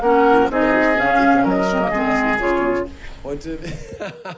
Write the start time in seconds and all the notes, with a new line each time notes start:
0.00 A#3 C#4 A#4 F#5
0.49 C4 D#4 G#4 D#5
0.95 C#4 F5
1.43 F#3 A#4 D#5
1.71 C4
1.80 A#3
1.90 G#3 C4 G#4
2.38 C#3 F4 C#5